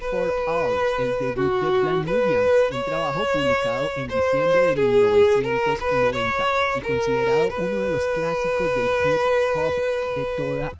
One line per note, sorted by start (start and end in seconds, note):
0.00 1.35 B4
1.35 2.04 F#4
2.06 2.71 B4
2.71 4.08 C#5
4.09 4.75 C5
4.75 5.44 G#4
5.44 5.78 A#4
5.80 6.12 B4
6.12 6.80 C#5
6.83 7.49 A#4
7.49 10.73 B4